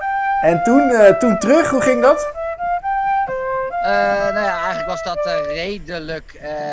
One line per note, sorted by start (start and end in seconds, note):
0.00 0.47 G5
0.48 0.95 F5
0.95 1.39 E5
1.39 2.32 D5
2.34 2.57 E5
2.57 2.81 F5
2.82 3.27 G5
3.27 3.70 C5
3.70 4.16 F5
4.18 5.11 E5
5.14 5.60 D5